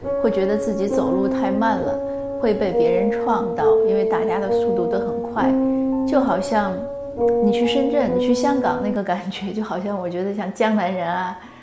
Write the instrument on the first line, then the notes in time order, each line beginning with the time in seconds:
tuba
0.03 C#4
0.89 C4
1.82 C#4
2.71 A#3
3.59 A3
4.46 A#3
5.39 C4
6.26 C#4
7.17 A#3
8.07 B3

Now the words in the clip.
会觉得自己走路太慢了，会被别人撞到，因为大家的速度都很快，就好像你去深圳、你去香港那个感觉，就好像我觉得像江南人啊，